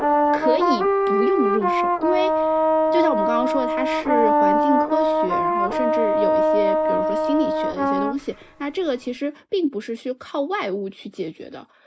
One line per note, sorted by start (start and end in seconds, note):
0.00 0.40 D4
0.40 0.60 D#4
0.60 0.80 F4
0.80 1.61 G4
1.61 2.00 F4
2.00 4.04 D#4
4.07 4.88 D4
4.88 5.29 D#4
5.29 5.69 F4
5.71 7.75 D#4
7.75 8.15 C#4